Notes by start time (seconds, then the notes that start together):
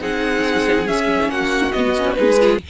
0.00 C4 D#4 G#4 F#5
0.87 C#4 E5
1.28 A#3 F#4 F#5
1.72 B3 D#5
1.97 C#4
2.13 G#3 D#4 G#4 B4
2.39 F4